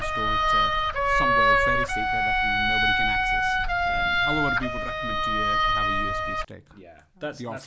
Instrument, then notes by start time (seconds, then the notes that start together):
oboe
0.00 D#5
0.94 C#5
1.88 F#5
3.68 F5
4.62 D#5